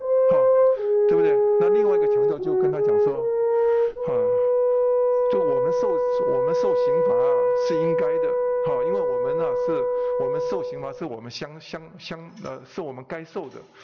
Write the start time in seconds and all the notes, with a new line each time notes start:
0.00 C5
0.76 G#4
2.38 F#4
2.73 G#4
3.14 A#4
3.96 B4